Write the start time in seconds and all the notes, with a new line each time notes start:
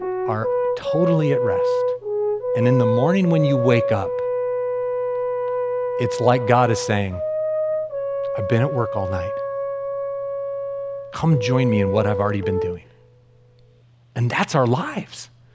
0.00 F#4
0.41 B4
0.81 C#5
1.19 B4
2.01 G#4
2.39 B4
3.21 C#5
4.00 B4
7.10 D#5
7.90 C#5
11.22 B4
12.40 A4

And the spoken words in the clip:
are totally at rest. And in the morning when you wake up, it's like God is saying, I've been at work all night. Come join me in what I've already been doing. And that's our lives